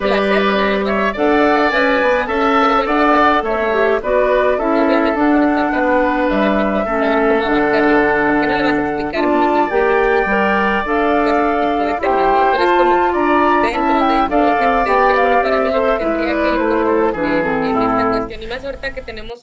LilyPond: <<
  \new Staff \with { instrumentName = "flute" } { \time 4/4 \tempo 4 = 105 d''4. e''8 fis''4 gis''4 | a''4 fis''4 e''4 d''4 | e''4 fis''2 e''4~ | e''4 fis''2. |
a''4 g''2 f''4~ | f''4 g''4 a''4 ais''4 | a''8 g''8 f''4 g''8 f''8 e''4~ | e''8 d''8 c''4 b'8 a'4. | }
  \new Staff \with { instrumentName = "oboe" } { \time 4/4 b'4. cis''8 d''2 | e''4 d''4 cis''4 b'4 | a'2 b'2 | a'1 |
d''1~ | d''4 c''2 d''4 | e''4 d''2~ d''8 c''8 | b'4. a'8 gis'4 e'4 | }
  \new Staff \with { instrumentName = "clarinet" } { \time 4/4 g'2 a'4 b'4 | a'2~ a'8 g'8 fis'4 | e'4 d'2. | cis'4 d'2. |
f'4 g'4 ais'4 a'4~ | a'4 g'4 f'2 | e'4 a'4 g'4. a'8 | e'2 d'8 c'4. | }
  \new Staff \with { instrumentName = "bassoon" } { \time 4/4 g2 d'4 cis'8 b8 | cis'4 d'4 a4 b4 | cis'4 d'4 b4 g4 | a4 d2. |
d'4 ais4 g4 d'4~ | d'4 e'4 f'4 d'4 | cis'4 d'8 c'8 b4 c'4 | gis4 a4 e4 a,4 | }
>>